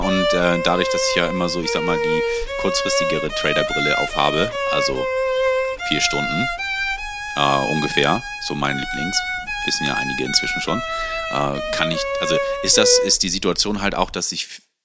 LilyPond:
\new Staff \with { instrumentName = "violin" } { \time 4/4 \tempo 4 = 146 d''4 c''2. | ais'2 cis''2 | dis''4 f''4 dis''4 cis''4 | c''2 f''2 |
g''4 gis''2.~ | gis''4 fis''2 gis''4~ | gis''4 fis''4 e''2 | dis''4 cis''2 b'4 | }